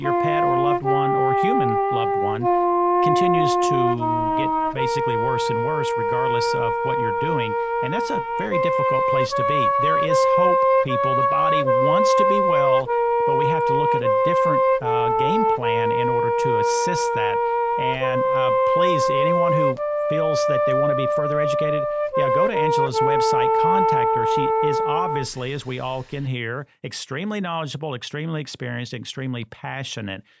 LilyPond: \new Staff \with { instrumentName = "saxophone" } { \time 4/4 \tempo 4 = 76 f'4 g'2 f'4~ | f'4 dis'4 ais'2~ | ais'2~ ais'8. c''4 cis''16~ | cis''8. c''4 cis''4 c''4~ c''16~ |
c''16 ais'4. c''4 a'4 ais'16~ | ais'2~ ais'8. c''4~ c''16~ | c''4 d''2. | c''8 ais'8 a'2. | }